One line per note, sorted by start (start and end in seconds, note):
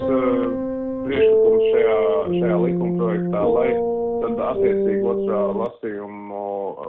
0.00 1.11 C4
1.14 2.25 A3
2.25 3.38 F3
3.42 4.54 A#3
4.54 5.66 G3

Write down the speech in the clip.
uh, priekšlikums šajā, šajā likuma projektā, lai tad attiecīgi otrā lasījumu,